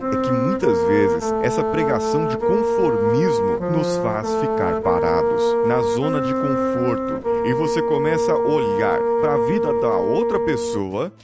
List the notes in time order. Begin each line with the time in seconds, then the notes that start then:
0.00 C4
0.61 A#3
1.19 A3
2.39 A#3
3.58 F3
4.21 A3
4.82 A#3
6.00 C4
7.23 A#3